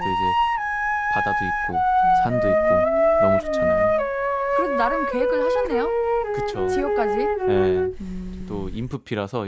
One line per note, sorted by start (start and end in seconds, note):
0.00 0.57 A#5
0.57 1.70 G#5
1.70 2.27 F#5
2.28 2.84 D#5
2.84 3.41 E5
3.43 3.98 D#5
3.98 5.11 C#5
5.11 5.67 B4
5.69 6.24 A#4
6.24 6.52 G#4
6.53 6.82 F#4
6.83 7.36 G#4
7.36 7.92 F#4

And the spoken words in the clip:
또 이제 바다도 있고 산도 있고 너무 좋잖아요. 그래도 나름 계획을 하셨네요. 그쵸. 지역까지. 네. 음, 또 인프피라서